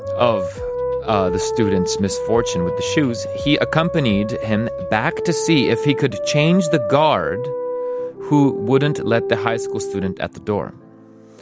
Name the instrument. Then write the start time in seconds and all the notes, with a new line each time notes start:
horn
0.00 C#5
0.54 B4
1.03 A4
2.03 B4
3.06 C#5
5.07 A4
6.10 D5
7.12 B4
8.15 G4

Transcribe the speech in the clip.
of uh, the student's misfortune with the shoes, he accompanied him back to see if he could change the guard who wouldn't let the high school student at the door.